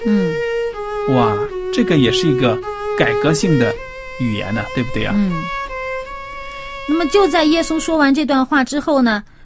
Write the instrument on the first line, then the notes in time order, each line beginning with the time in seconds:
viola
0.00 A#4
0.72 G#4
1.49 F#4
2.62 G#4
3.42 A#4
3.76 C5
5.30 C#5
5.68 C5
6.05 C#5